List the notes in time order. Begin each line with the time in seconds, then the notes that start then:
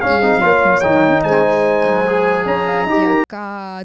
0.00 C#4 G#4 F5
0.21 C4 D#4
0.40 A#3 F4 C#5
0.80 D#3 D#4 G5
1.23 G#3 C5 G#5
2.06 G#4
2.45 C#4 C#5 A#5
2.67 F5
2.84 D#4 G4 D#5
3.06 A#4